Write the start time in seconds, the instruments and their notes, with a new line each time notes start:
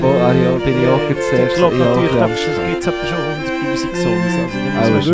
0.00 cello F3, viola F4, violin A4 D#5
0.56 cello A#3, violin A#4 D5
1.13 cello F4, violin A4 C5
1.56 violin B4
1.67 cello C4, viola G4, violin C5 D#5
1.96 violin A#4
2.23 cello D4, viola F4, violin A4 F5
2.54 cello C4
2.80 cello A#3, violin D5 G5
3.36 cello C4, viola E4, violin C5
3.91 cello F3, viola F4, violin A5
4.22 viola E4
4.47 cello G3, viola D4, violin G5
4.78 violin B4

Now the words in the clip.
auch, bin ich auch Äh, gerade zuerst Ich glaube natürlich, gehabt. gibt es etwa schon 100'000 Songs. Also da muss Auch man schon.